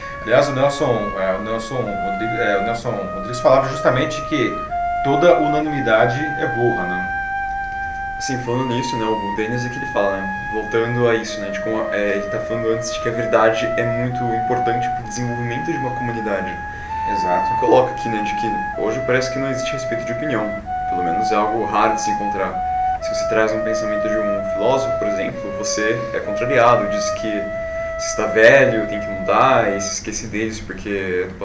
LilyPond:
\new Staff \with { instrumentName = "flute" } { \time 4/4 \tempo 4 = 64 cis''2 f''4 dis''4~ | dis''4 f''4 g''2~ | g''4 ais''4 gis''2 | dis''2 e''4 fis''4 |
gis''2 a''4 gis''4 | e''2 fis''4 gis''4 | fis''8 e''8 dis''4 e''4 cis''4 | dis''4 e''2. | }